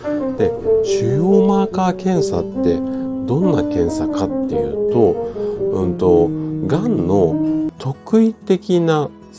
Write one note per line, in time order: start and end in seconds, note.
0.03 0.19 D4
0.19 0.38 C4
0.38 0.60 A#3
0.64 0.85 A3
0.85 1.28 G3
1.28 1.71 A3
1.71 2.13 F#3
2.13 2.54 G3
2.54 3.40 C4
3.41 3.84 D4
3.87 4.08 D#4
4.08 4.29 D4
4.29 4.50 C4
4.52 4.71 A#3
4.71 5.14 G#3
5.14 5.34 A#3
5.34 5.55 G#3
5.58 5.79 G3
5.80 6.01 F3
6.01 7.29 D#3
7.29 7.69 D#4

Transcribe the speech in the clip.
う。で腫瘍マーカー検査ってどんな検査かっていうとうんとがんの特異的な